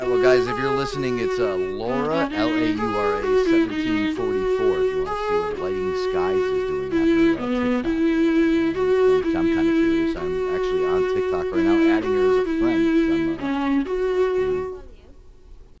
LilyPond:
\new Staff \with { instrumentName = "viola" } { \time 4/4 \tempo 4 = 130 fis'4 gis'4 fis'2 | b8 cis'8 dis'4 gis'4 fis'8 e'8 | dis'4 fis'2 gis'4 | fis'2. e'4 |
b4 e'2 fis'4 | e'2 fis'2~ | fis'4 e'4 fis'4 e'4~ | e'4 cis'4 fis'2 | }